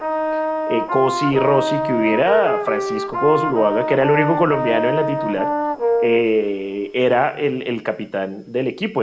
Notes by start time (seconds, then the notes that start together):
0.00 D#4
0.88 F4
1.34 D#4
2.24 A#4
2.45 G#4
2.65 G4
3.13 F4
3.54 D#4
4.03 D4
4.48 D#4
5.36 D4
5.78 A#3